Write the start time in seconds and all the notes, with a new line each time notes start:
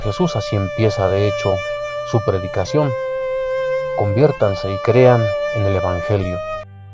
0.00 D5
2.66 C5
4.40 D5
6.19 D#5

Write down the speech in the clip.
Jesús, así empieza de hecho su predicación. Conviértanse y crean en el Evangelio.